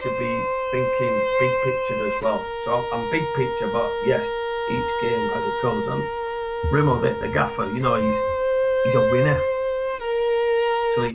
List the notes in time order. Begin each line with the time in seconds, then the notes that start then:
0.00 C5
2.23 A#4
7.81 C5
9.99 A#4